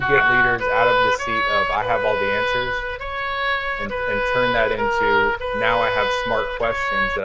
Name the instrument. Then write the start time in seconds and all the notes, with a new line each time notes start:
oboe
0.00 F#4
0.59 B4
1.18 C#5
1.81 B4
2.99 C#5
3.89 B4
4.77 A#4
5.39 B4
6.61 C#5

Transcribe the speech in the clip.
get leaders out of the seat of I have all the answers and and turn that into now I have smart questions that